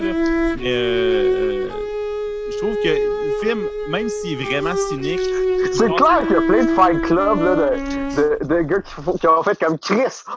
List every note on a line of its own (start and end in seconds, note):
0.00 0.55 E4
0.58 1.68 F#4
1.69 4.43 G#4
4.43 4.98 G4
4.99 6.07 F#4
6.07 7.16 E4
7.16 7.71 D4
7.71 8.26 C#4